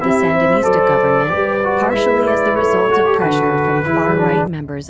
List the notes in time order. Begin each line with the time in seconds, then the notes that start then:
0.00 C4 E4 G4 E5
0.32 C5
0.62 F#3 A4 D5
1.28 G3 G4 B4
1.64 F#4
1.90 G#3 E4 E5
2.26 D5
2.55 A3 C#5
2.89 F#4 A4
3.05 G4
3.20 D3 F#4 B4
3.84 E3 E4 G#4
4.16 D4